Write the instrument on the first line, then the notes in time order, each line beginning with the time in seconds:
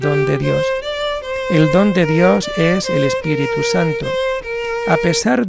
violin
0.01 G4
0.42 C5
0.82 D5
1.21 C5
2.00 A#4
2.42 D5
2.83 C5
3.22 A#4
4.02 C5
4.42 A#4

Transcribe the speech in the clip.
don de Dios. El don de Dios es el Espíritu Santo. A pesar